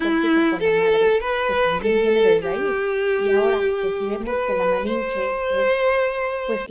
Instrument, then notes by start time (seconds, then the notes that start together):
violin
0.00 E4
0.60 A4
1.20 B4
1.82 A4
2.41 G4
4.26 B4
4.85 C5